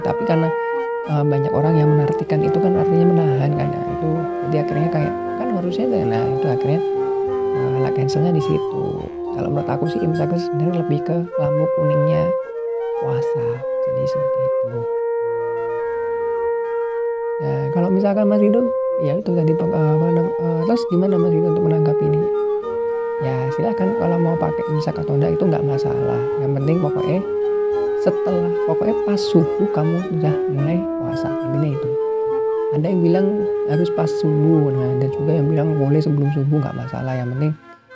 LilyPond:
\new Staff \with { instrumentName = "horn" } { \time 4/4 \tempo 4 = 53 ais'4 a'4 g'4 f'4~ | f'4 g'2. | f'2 c''4 ais'4 | c''4 ais'2. |
c''4 ais'4. gis'4. | ais'2 gis'4. fis'8 | gis'2~ gis'8 fis'8 e'4 | a'4 gis'2. | }